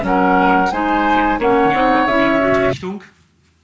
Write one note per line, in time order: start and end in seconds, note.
0.00 0.70 F#3
0.00 0.67 C#4
0.00 0.71 F#5
0.06 0.72 A#4
0.71 1.38 G#3
0.71 1.39 D#4
0.71 1.39 C5
0.71 1.38 G#5
1.38 1.72 A#3
1.38 1.73 C#4
1.38 2.73 C#5
1.38 2.06 F#5
1.73 2.06 C4
1.73 2.07 D#4
2.06 2.73 C#4
2.06 2.39 E4
2.06 2.73 E5
2.39 2.73 F#4